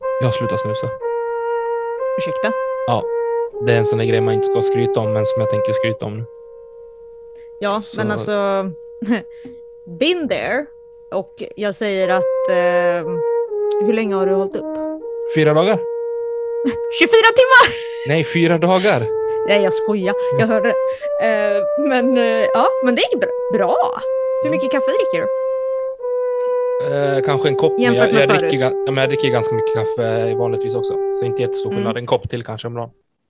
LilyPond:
\new Staff \with { instrumentName = "horn" } { \time 4/4 \tempo 4 = 60 c''4 ais'4 c''4 ais'8 gis'8 | g'4 c''4 ais'2~ | ais'1 | c''4 ais'8 gis'8 g'8 dis'8 ais'4~ |
ais'2. a'4 | b'8 c''8 d''4 c''4 b'4 | c''2 b'4 g'4~ | g'4 a'4 g'2 | }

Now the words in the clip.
Jag har slutat snusa. Ursäkta? Ja, det är en sån där grej man inte ska skryta om, men som jag tänker skryta om nu. Ja, Så- men alltså, been there. Och jag säger att, eh, hur länge har du hållit upp? Fyra dagar? 24 timmar! Nej, fyra dagar. Nej, jag skojar. Jag hörde det. Eh, men eh, ja, men det är bra. Hur Mm. mycket kaffe dricker du? Eh, kanske en kopp, Jämfört jag, med jag, dricker, förut. gan- ja, men jag dricker ganska mycket kaffe vanligtvis också. Så inte jättestor skillnad. Mm. En kopp till kanske om dagen.